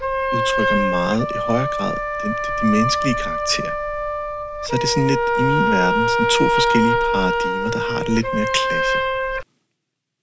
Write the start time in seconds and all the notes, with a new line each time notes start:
0.00 C5
1.18 D5
4.68 A#4
8.23 C5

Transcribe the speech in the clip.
udtrykker meget i højere grad den, de, de menneskelige karakterer, så er det sådan lidt i min verden sådan to forskellige paradigmer, der har det lidt mere klasse.